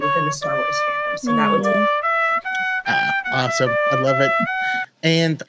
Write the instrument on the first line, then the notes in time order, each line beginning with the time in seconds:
trumpet
0.00 C#5
0.41 D5
1.26 C#5
1.63 D5
2.02 E5
2.43 F#5
2.84 G5
3.24 F#5
3.46 E5
3.65 D5
4.06 E5
4.45 F#5